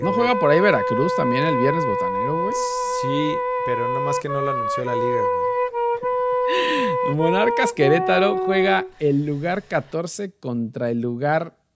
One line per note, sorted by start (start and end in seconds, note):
0.00 4.22 B4
4.25 4.83 C#5
4.83 5.70 B4
5.70 5.99 A#4
6.00 7.15 B4
7.15 7.74 A#4
7.74 8.91 F#4